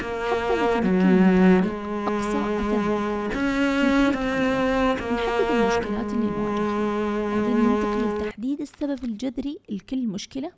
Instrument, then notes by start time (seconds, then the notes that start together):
cello
0.00 A#3
0.83 F#3
1.62 G#3
3.34 C#4
4.13 C4
4.98 A#3
5.83 G#3